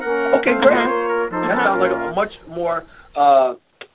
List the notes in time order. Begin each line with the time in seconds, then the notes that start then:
0.00 A#3 C#4 A#4 F#5
0.43 A3 C4 C5 F5
0.65 F4 D#5
0.86 A#3 C#5
1.08 A#4
1.29 F3 D#4 A4 C5
1.50 C#4 A#4
1.72 A#2 F4